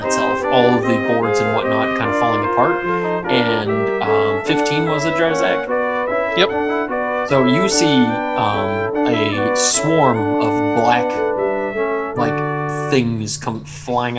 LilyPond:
<<
  \new Staff \with { instrumentName = "trumpet" } { \time 4/4 \tempo 4 = 148 c''4 d''4 dis''4 f''4 | dis''4 d''4 c''2 | ais'4 e''2 fis''4 | e''4 fis''4 d''4 e''4 |
fis''4 d''4 e''4 fis''4 | g''2 fis''8 e''8 d''4 | e''4 fis''2. | e''2 d''2 | }
  \new Staff \with { instrumentName = "horn" } { \time 4/4 g'2. c''4~ | c''4 ais'2 a'4 | f'4 ais'4 a'2~ | a'8 b'8 cis''4 b'4. a'8~ |
a'4 b'4 a'2 | b'4 a'2 b'4 | a'2. b'4~ | b'4 a'2. | }
  \new Staff \with { instrumentName = "trombone" } { \time 4/4 dis'4 d'4 c'8 dis'8 gis'4 | g'4 f'2~ f'8 dis'8 | d'4 g'4 cis'4 d'4 | e'4 cis'4 fis'4 e'4 |
d'8 e'8 fis'4 e'4 d'4~ | d'4 e'4 d'8 e'8 fis'4 | e'4 d'2.~ | d'4 cis'4 fis'2 | }
  \new Staff \with { instrumentName = "tuba" } { \time 4/4 c'4 b4 c'4 gis8 ais8 | c'4 d'8 dis'8 f'4 f4 | ais4 g4 a4 d'4 | cis'4 ais4 b4 cis'4 |
d'4 b4 cis'4 d'4 | b4 cis'4 d'4 b4 | cis'4 d'4. cis'8 b8 a8 | g4 a4 d2 | }
>>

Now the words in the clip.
itself, all of the boards and whatnot kind of falling apart. And um, 15 was it, Jarzak? Yep. So you see um, a swarm of black like things come flying